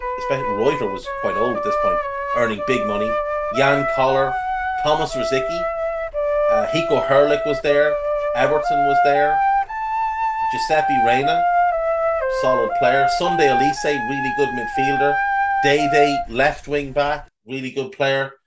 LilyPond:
\new Staff \with { instrumentName = "flute" } { \time 4/4 \tempo 4 = 118 b'2 cis''4 d''4 | cis''4 d''2 e''4 | fis''2 e''2 | d''4 e''2 d''4~ |
d''4 f''4 g''4 a''4~ | a''4 g''4 f''4 e''4 | c''4 f''4 g''4 gis''4~ | gis''4 g''2 f''4 | }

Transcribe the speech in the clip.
especially Reuter was quite old at this point, earning big money. Jan Koller, Thomas Rosicky, uh, Heiko Herrlich was there. Ewerthon was there. Giuseppe Reina, solid player. Sunday Oliseh, really good midfielder. Dave, left wing back, really good player.